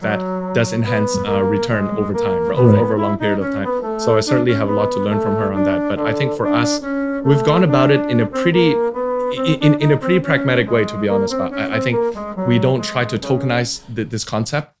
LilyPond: \new Staff \with { instrumentName = "bassoon" } { \time 4/4 \tempo 4 = 141 fis2 b4 ais4 | gis4 ais4 b4 e'8 dis'8 | cis'8 b8 a4 d'8 cis'8 b4 | a4 d'4 d4 d'4 |
cis'4 a4 d'4. c'8 | ais4 b4 c'8 d'8 dis'8 c'8 | cis'4 gis4 ais8 c'8 cis'8 c'8 | ais8 gis8 fis4 gis4 cis4 | }